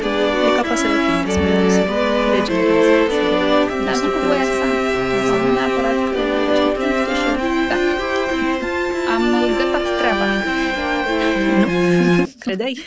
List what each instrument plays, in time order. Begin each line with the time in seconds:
0.00 cello B3, viola D4, violin G#4 D5
0.32 violin F#4
0.62 viola C#4, cello C#4, violin E4 E5
1.25 cello F#3, violin A4 D5
1.86 cello G#3, viola B3, violin B4
2.48 cello A3, viola E4, violin A4 C5
3.06 cello B3, viola D4, violin D5
3.39 violin G4
3.68 cello C4, viola C4, violin E5
4.94 cello C3
5.53 cello C4
6.13 cello B3, viola D4, violin D5
6.75 viola C4, cello C4, violin E5
7.06 viola D4, violin F5
7.37 viola E4, violin C5 G5
7.68 cello D4, viola F4
7.98 cello E4, viola G4
8.29 cello C4, viola E4
8.59 viola F4, cello F4, violin A5
8.92 cello E4
9.19 cello D4, violin D5
9.52 cello C4
9.81 cello A#3, violin G5
10.10 cello G3
10.42 cello C4, viola E4, violin C5
10.73 cello A#3, viola D4
11.04 cello A3, viola E4
11.35 cello G3
11.66 cello F3, viola F4, violin G#5